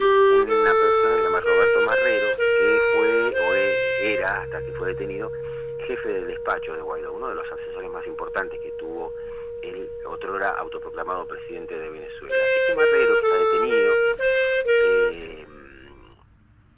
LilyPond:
\new Staff \with { instrumentName = "clarinet" } { \time 4/4 \tempo 4 = 127 g'4 a'2 ais'4 | c''4 ais'2 c''4~ | c''4 ais'2.~ | ais'1~ |
ais'1~ | ais'1~ | ais'2 c''4 ais'4 | a'4 ais'4 c''4 ais'4 | }